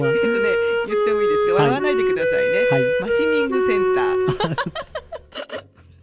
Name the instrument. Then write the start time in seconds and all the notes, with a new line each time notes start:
clarinet
0.00 A#4
0.87 G#4
1.76 F#4
2.17 B4
3.05 A#4
3.49 F#4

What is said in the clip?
えっとね言ってもいいですか。笑わないでくださいね。はい、マシニングセンター。